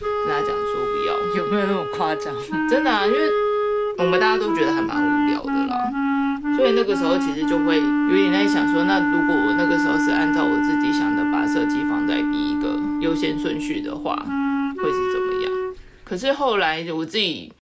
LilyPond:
\new Staff \with { instrumentName = "clarinet" } { \time 4/4 \tempo 4 = 122 gis'1~ | gis'4 dis'4 gis'2 | fis'4 e'4 d'4 cis'8 b8 | cis'4 d'8 g'8 cis'4 d'4~ |
d'1~ | d'1~ | d'1~ | d'4 cis'4 fis'2 | }